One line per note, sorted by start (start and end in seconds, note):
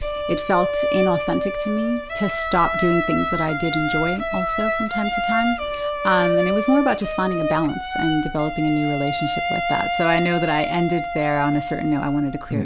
0.01 2.09 D5
2.09 3.48 E5
3.48 4.18 F5
4.19 4.88 E5
4.88 5.58 F5
5.58 6.98 D5
7.01 7.68 D#5
7.68 8.38 F#5
8.38 12.55 F5